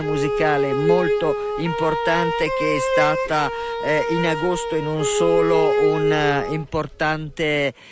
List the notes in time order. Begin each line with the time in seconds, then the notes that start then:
0.00 G#4
1.64 A#4
2.45 C5
3.30 A#4
4.96 G#4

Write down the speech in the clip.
musicale molto importante che è stata eh, in agosto e non solo un uh, importante